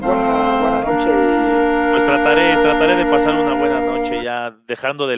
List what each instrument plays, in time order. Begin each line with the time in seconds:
0.00 bassoon A3, clarinet C4, oboe C5, flute F5
0.83 bassoon A#3, clarinet D4, oboe A#4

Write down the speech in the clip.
Buena, buena noche y Pues trataré, trataré de pasar una buena noche ya, dejando de